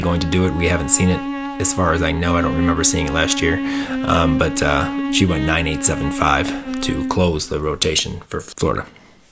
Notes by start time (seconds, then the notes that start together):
0.00 C#4
2.22 C4
2.76 C#4
3.86 C4
4.43 C#4
5.27 D#4
5.55 C#4
6.63 C4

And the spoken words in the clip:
going to do it. We haven't seen it as far as I know. I don't remember seeing it last year, um, but uh, she went nine eight seven five to close the rotation for Florida.